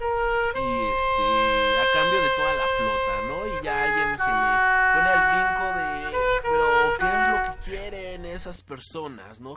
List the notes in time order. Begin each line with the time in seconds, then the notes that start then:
0.00 A#4
0.54 C5
3.65 G#4
4.18 F#4
6.12 B4
6.43 A#4
6.99 F#4